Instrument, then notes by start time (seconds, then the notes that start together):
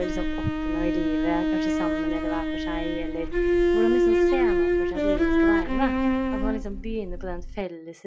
viola
0.00 D#4
3.31 F4
4.95 D4
5.18 E4
5.66 C4